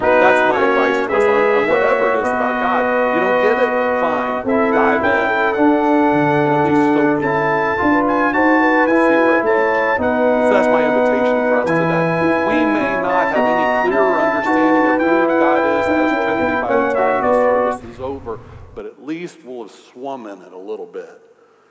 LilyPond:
<<
  \new Staff \with { instrumentName = "trumpet" } { \time 4/4 \tempo 4 = 108 b'4 cis''4 e''2 | dis''1 | e''8 fis''8 g''4 fis''2~ | fis''4 a''4. gis''8 a''4 |
gis''4 a''4 fis''2~ | fis''4 gis''2~ gis''8 a''8 | ais''4 a''2 g''8 fis''8 | g''2 fis''8 e''8 d''4 | }
  \new Staff \with { instrumentName = "horn" } { \time 4/4 fis'2 b'4 cis''4 | b'1 | a'4 ais'8 a'2~ a'8~ | a'2~ a'16 b'8. c''8 b'8~ |
b'4 cis''4 b'2~ | b'2. cis''4 | dis''4 e''4 b'2~ | b'4 ais'8 b'8 cis''4 b'4 | }
  \new Staff \with { instrumentName = "trombone" } { \time 4/4 dis'4 cis'4 gis'4 fis'4~ | fis'1 | e'2 d'2~ | d'4 e'4 f'4 fis'4 |
e'2 dis'2~ | dis'4 e'2. | fis'4 e'4 fis'4 e'4~ | e'2 cis'8 fis'4. | }
  \new Staff \with { instrumentName = "tuba" } { \time 4/4 b4 ais4 gis4 ais4 | b1 | c'4 cis'4 d'4 d4 | d'4 cis'4 d'4 dis'4 |
e'4 a4 b2~ | b4 e4 e'8 dis'8 cis'4 | b4 cis'4 dis'4 e'4~ | e'8 dis'8 cis'8 b8 ais4 b4 | }
>>